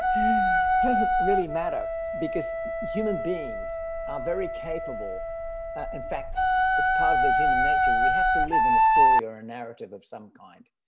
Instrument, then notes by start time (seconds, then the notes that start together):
flute
0.00 F#5
1.41 E5
6.34 F#5
8.50 A5